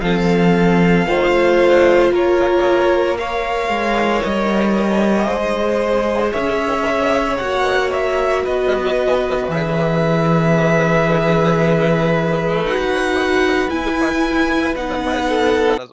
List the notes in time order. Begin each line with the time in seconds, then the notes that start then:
0.00 F3 C4 A4 F5
1.07 A3 F4 C5
2.11 A#3 A#4 C#5
3.17 A#4 C#5 F5
3.68 G#3
4.24 G3 D#5
5.27 G#3 G#4 C5
6.32 C#4 C#5 E5
7.37 A#3 F#4 F#5
7.93 E5
8.43 B3 B4 D#5
9.48 E3 G#4 E5
12.63 D#4 F#4 F#5
13.69 E4 G#5
14.75 B3 D#4 F#5
15.28 A4